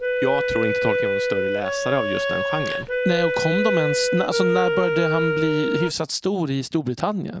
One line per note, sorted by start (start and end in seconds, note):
0.00 1.62 B4
1.62 2.83 C#5
2.87 4.29 B4
4.29 5.92 A#4